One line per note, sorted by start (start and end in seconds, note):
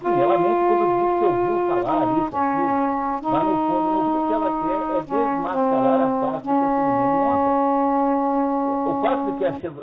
0.01 1.84 F4
1.84 2.29 D#4
2.29 3.20 C#4
3.20 5.04 D#4
5.04 5.50 C#4
5.50 6.41 C4
6.41 9.60 C#4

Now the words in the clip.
sim, ela mente quando diz que ouviu falar isso, aquilo, mas no fundo, no fundo, o que ela quer é desmascarar a farsa que a Silimene monta. É, o fato de que a